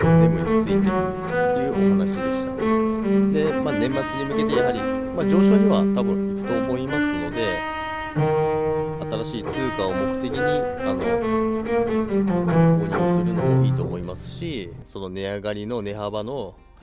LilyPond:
\new Staff \with { instrumentName = "double bass" } { \time 4/4 \tempo 4 = 139 e4 a8 g8 fis4 b4 | g4 c'4 a4 g4 | c'8 d'8 dis'4 a8 b8 c'4 | g2. c'4 |
d'4 dis'2 dis4~ | dis2 dis'4 c'4 | b4 c'8 ais8 a4 ais8 a8 | g8 f8 e4 f4 c4 | }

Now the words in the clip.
ネムについてっていうお話でした。で、まあ、年末に向けてやはりまあ、上昇には多分行くと思いますので、新しい通貨を目的に、あの、購入をするのもいいと思いますし、その値上がりの値幅の